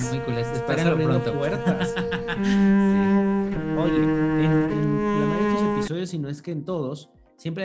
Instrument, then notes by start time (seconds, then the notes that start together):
cello
0.01 A#3
2.35 G3
3.55 D#3
4.68 G#3